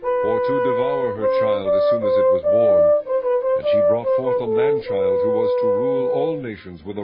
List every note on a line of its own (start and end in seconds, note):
0.02 1.20 B4
1.20 1.60 C5
1.64 2.01 D5
2.01 2.42 C5
2.43 3.03 D5
3.05 3.22 C5
3.22 3.42 B4
3.42 3.62 C5
3.62 4.03 D5
4.03 4.23 C5
4.23 4.43 B4
4.43 4.84 A4
4.85 6.45 B4